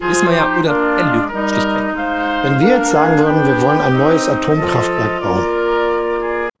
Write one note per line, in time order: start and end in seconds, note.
0.00 0.66 F3
0.00 0.32 F4
0.00 0.30 G#4
0.00 0.65 C5
0.30 0.65 D#4
0.30 0.62 G4
0.65 1.00 A#3
0.65 1.30 D4
0.65 1.28 F4
0.65 1.30 D5
1.00 1.33 G#3
1.28 1.92 G3
1.28 2.60 D#4
1.28 1.93 A#4
1.28 1.96 D#5
1.92 2.57 G#3
1.92 2.62 C5
1.92 3.26 F5
2.60 3.26 A#3
2.60 3.90 D4
2.60 2.94 A#4
2.94 3.25 G#4
3.25 3.92 B3
3.25 4.55 G4
3.25 3.91 G5
3.91 4.57 C4
3.91 4.56 D#4
3.91 5.20 D#5
4.56 5.23 F3
4.56 6.50 F4
4.56 5.21 A4
5.20 6.50 A#3
5.20 6.19 A#4
5.20 6.50 D5
6.21 6.50 G#4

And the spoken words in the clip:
wissen wir ja, oder er lügt schlichtweg. Wenn wir jetzt sagen würden, wir wollen ein neues Atomkraftwerk bauen,